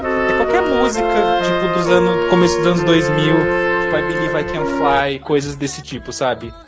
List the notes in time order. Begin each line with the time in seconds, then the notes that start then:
0.00 C4 F#4 A4 D#5
0.45 A#3 A#4
0.91 A3 F4 C5 F5
1.38 F3 D#5
1.84 A#3 A#4 C#5
2.73 F3 A4 C5
4.55 C#4 A#4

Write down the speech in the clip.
É qualquer música, tipo, dos anos. começo dos anos 2000, tipo, I Believe I Can Fly, coisas desse tipo, sabe?